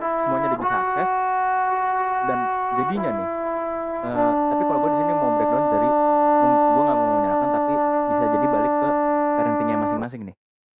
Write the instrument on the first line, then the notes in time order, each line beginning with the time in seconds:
trombone
0.00 E4
0.61 F#4
2.96 E4
4.13 D4